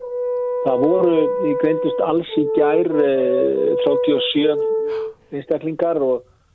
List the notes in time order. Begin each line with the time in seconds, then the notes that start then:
0.00 B4
2.29 A4
2.88 B4
3.13 C#5
3.54 B4
4.33 A4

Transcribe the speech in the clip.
Það voru, í greindust alls í gær eh, 37 einstaklingar og